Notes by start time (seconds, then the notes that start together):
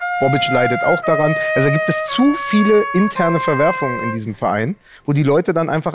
0.00 F5
1.02 D#5
2.08 C#5
3.15 C5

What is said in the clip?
Bobic leidet auch daran. Also gibt es zu viele interne Verwerfungen in diesem Verein, wo die Leute dann einfach,